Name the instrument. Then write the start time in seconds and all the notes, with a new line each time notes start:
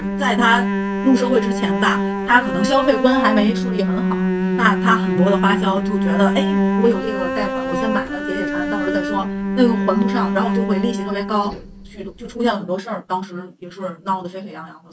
cello
0.00 G3
2.31 C4
3.46 F#3
5.78 G3
6.91 C4
8.07 D4
9.20 G3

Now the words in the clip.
在他入社会之前吧，他可能消费观还没树立很好，那他很多的花销就觉得，哎，我有这个贷款，我先买了解解馋，到时候再说，那又还不上，然后就会利息特别高，去就出现了很多事儿，当时也是闹得沸沸扬扬的。